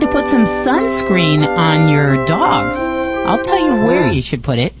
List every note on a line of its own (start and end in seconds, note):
0.00 0.69 B3
0.00 0.68 D4
0.00 2.76 G4
0.00 0.69 D5
0.68 1.37 C4
0.68 1.40 E5
1.37 2.06 B3
1.37 2.07 D4
1.37 2.07 F5
2.07 2.42 C4
2.07 3.11 C4
2.07 2.41 E5
2.42 2.77 D4
2.42 2.75 F5
2.75 3.45 E4
2.75 4.13 C5
2.75 3.44 G5
3.13 3.47 G4
3.45 4.13 F4
3.45 3.79 F4
3.45 4.13 A5
3.79 4.13 E4